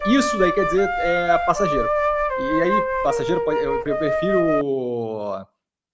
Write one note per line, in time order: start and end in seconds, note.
0.00 0.76 D5
0.76 1.53 F5
1.54 2.29 D5
2.29 3.06 C5
3.07 3.84 A#4
3.86 4.61 D#5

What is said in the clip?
Isso daí quer dizer é, passageiro. E aí, passageiro, pode, eu, prefiro.